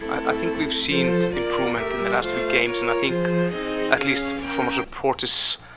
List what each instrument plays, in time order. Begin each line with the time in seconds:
0.00 cello A3, viola C4, violin E4 A4
0.89 cello F3, viola F4, violin A4 C5
1.32 cello A#3, violin A#4 D5
1.76 cello A3, viola G4, violin E5
1.99 cello G3
2.20 cello A3, viola F4, violin C5 F5
2.62 cello A#3, violin A#4 C#5
3.08 cello F3, violin G#4 C5
3.50 cello C4, viola D#4, violin D#5
3.97 cello C#4, viola C#4, violin F5
4.39 cello A#3, violin A#4 G5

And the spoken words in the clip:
Yeah, I, I think we've seen t- improvement in the last few games, and I think, at least f- from a supporters'